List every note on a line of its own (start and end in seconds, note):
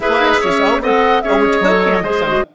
0.00 0.19 E4
0.00 0.82 G#4
0.00 0.41 B4
0.00 0.82 E5
0.19 0.40 D#4
0.41 0.81 C#4
0.41 0.81 C#5
0.81 1.21 C4
0.81 1.23 A4
0.81 1.23 D#5
0.81 1.21 F#5
1.21 1.60 C#4
1.21 1.64 G#4
1.21 2.03 C#5
1.21 1.41 E5
1.43 2.44 D#5
1.60 2.01 F#3
1.60 2.04 A4
2.03 2.44 G#3
2.03 2.24 G#4
2.03 2.44 C5
2.26 2.44 F#4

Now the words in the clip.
flesh just over, overtook him at some